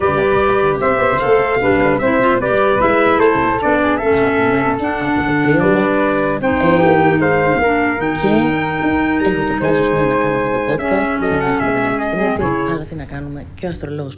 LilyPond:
<<
  \new Staff \with { instrumentName = "trumpet" } { \time 4/4 \tempo 4 = 150 d''2 e''4 f''4~ | f''4 e''4 d''4 e''4 | c''4 d''4 e''2 | fis''2 d''2 |
g''2 f''2 | g''2. ais''4 | gis''2. e''4 | dis''8 fis''8 e''4 dis''4 cis''4 | }
  \new Staff \with { instrumentName = "flute" } { \time 4/4 b'2 c''2 | b'4 c''4 b'2 | a'4. gis'8 a'2~ | a'2 b'2 |
c''4 g'4 c''4 ais'4~ | ais'1 | c''2. gis'4 | a'4 gis'2. | }
  \new Staff \with { instrumentName = "clarinet" } { \time 4/4 g'2. a'4 | d'4 e'8 f'8 g'4 e'4~ | e'4 d'4 cis'2 | d'1 |
dis'2. d'4 | dis'1~ | dis'2. cis'4~ | cis'2~ cis'8 c'8 e'4 | }
  \new Staff \with { instrumentName = "tuba" } { \time 4/4 g2 c'8 b8 a4 | g4 c'4 g4 gis4 | a4 b4 a2 | d'4 d4 g2 |
c'4 ais4 gis4 ais4 | dis2 dis'4 g4 | gis2. cis'4 | fis4 gis2 cis4 | }
>>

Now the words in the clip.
να προσπαθώ να συγκρατήσω αυτό το γρέζι της φωνής που λέει και ένας φίλος αγαπημένος από το κρύωμα. Και έχω το θράσος ναι, να κάνω αυτό το podcast σαν να έχω μαντελάκι στη μύτη αλλά τι να κάνουμε και ο αστρολόγος